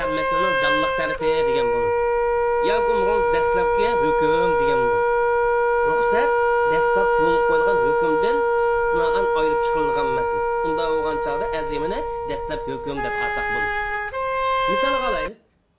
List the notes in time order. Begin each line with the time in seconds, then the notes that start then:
0.00 C5
1.19 A#4
12.95 G#4
14.12 C5